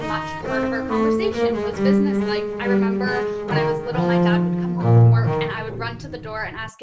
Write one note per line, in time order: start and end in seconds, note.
0.00 0.44 D#4
0.46 0.89 C4
0.89 1.33 A3
1.33 1.53 A#3
1.53 1.75 G#3
1.76 2.19 G3
2.19 2.62 G#3
2.62 3.06 G3
3.06 3.50 G#3
3.52 3.95 D#3
3.95 4.81 F3
4.81 5.25 A#2
5.25 5.69 D#3